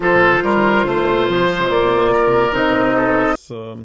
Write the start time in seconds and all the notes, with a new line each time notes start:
0.00 F3 F4 A4 C5
0.42 G3 A#4
0.86 A3 C5
1.28 F3
1.69 A#3 D5
2.11 A#4
2.52 C4 D#4 D#5
2.96 A4